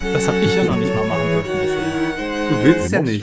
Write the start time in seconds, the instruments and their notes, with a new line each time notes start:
0.00 cello F#3, viola C#4, violin A4 F#5
0.70 viola A4, violin C#5
1.09 cello E3, viola G#4
1.44 cello D#3, viola F#4, violin F#5
1.81 viola E4
2.14 cello G#3, viola D#4, violin C5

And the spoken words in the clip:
Das habe ich ja noch nicht mal machen dürfen bisher. Du willst Den ja nicht.